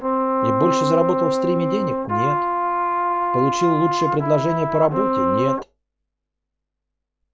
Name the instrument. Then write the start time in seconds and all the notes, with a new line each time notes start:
trombone
0.00 C4
2.09 F4
4.19 E4
4.91 C4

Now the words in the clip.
И больше заработал в стриме денег? Нет. Получил лучшее предложение по работе? Нет.